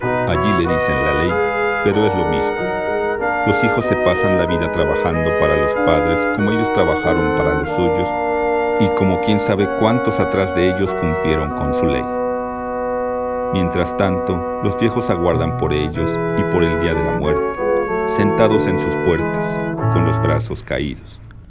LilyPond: <<
  \new Staff \with { instrumentName = "trumpet" } { \time 4/4 \tempo 4 = 94 b'8 cis''8 dis''4 f''4 fis''4~ | fis''4 f''4 dis''4 b'4 | dis''4 f''4 fis''2 | f''2. fis''4~ |
fis''4 e''4 dis''2~ | dis''1~ | dis''4 b'2 cis''4~ | cis''4 b'2 a'4 | }
  \new Staff \with { instrumentName = "horn" } { \time 4/4 fis'4 b'2 ais'4~ | ais'4. gis'8 fis'4 gis'8 ais'8 | b'2 ais'4 a'4 | ais'2. cis''4~ |
cis''4 ais'4 b'2~ | b'1~ | b'8 a'8 gis'2 fis'8 f'8 | fis'2 e'2 | }
  \new Staff \with { instrumentName = "trombone" } { \time 4/4 dis'8 e'8 fis'4 gis'4 d'4 | dis'4 d'4 dis'2 | gis'2 fis'4 c'4 | d'2. cis'4~ |
cis'4 fis'2.~ | fis'1~ | fis'4 e'4. d'8 cis'8 b8 | a2 gis4 cis'4 | }
  \new Staff \with { instrumentName = "tuba" } { \time 4/4 b,4 b8 ais8 gis4 ais8 gis8 | fis8 gis8 ais4 b8 ais8 gis4~ | gis4 d'4 dis'4 dis4 | ais1~ |
ais4 fis4 b2~ | b1 | b,4 e2 a8 gis8 | fis8 e8 d4 e4 a,4 | }
>>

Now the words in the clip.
allí le dicen la ley, pero es lo mismo. Los hijos se pasan la vida trabajando para los padres como ellos trabajaron para los suyos y como quién sabe cuántos atrás de ellos cumplieron con su ley. Mientras tanto, los viejos aguardan por ellos y por el día de la muerte, sentados en sus puertas, con los brazos caídos